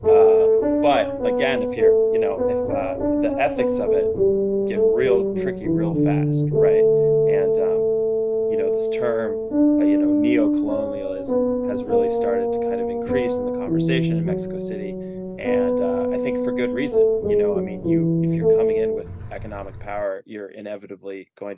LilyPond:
\new Staff \with { instrumentName = "tuba" } { \time 4/4 \tempo 4 = 101 a4 d'8 cis'8 b4 a4 | b8 cis'8 d'8 cis'8 b8 a8 g4 | a8 g8 fis8 e8 d4 a4~ | a1 |
d'2 cis'4 b4 | ais2 b4 e4 | fis2 b2~ | b8 a8 gis8 fis8 e4 a4 | }